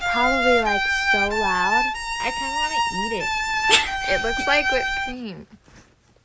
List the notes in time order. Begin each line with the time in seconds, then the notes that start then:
0.00 F5
0.65 G5
1.30 A5
1.94 A#5
3.20 A5
3.86 G5